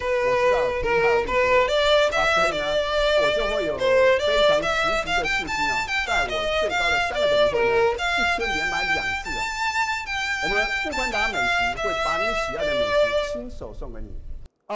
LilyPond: \new Staff \with { instrumentName = "violin" } { \time 4/4 \tempo 4 = 143 b'2 ais'4 b'4 | d''4 e''4 d''2~ | d''4 c''4 d''4 e''4 | f''8 g''8 a''4 g''8 f''8 dis''4 |
f''4 d''4 ais'4 f''4 | g''2 a''2 | g''2 a''8 g''8 f''4 | e''2 d''2 | }